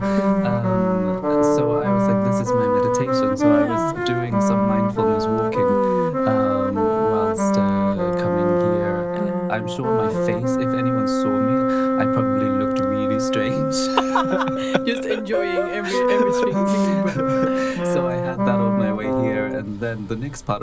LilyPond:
\new Staff \with { instrumentName = "bassoon" } { \time 4/4 \tempo 4 = 98 g4 fis4 d4 g4 | b4 c'8 d'8 e'8 f'8 g4 | a4 b4 c'4 a4 | g4 f2. |
a8 f8 c'2.~ | c'1~ | c'4 f'4 b4 g4 | c'4 f4 g4 c4 | }